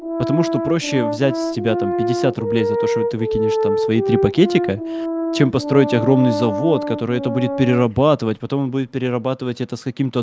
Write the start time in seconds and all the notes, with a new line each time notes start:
0.00 E4
0.81 D4
1.19 E4
1.55 F4
2.36 A#4
3.17 A4
3.94 G4
4.34 F4
4.75 E4
5.53 D4
7.07 C#4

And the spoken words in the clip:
потому что проще взять с тебя там 50 рублей за то, что ты выкинешь там свои три пакетика, чем построить огромный завод, который это будет перерабатывать, потом он будет перерабатывать это с каким-то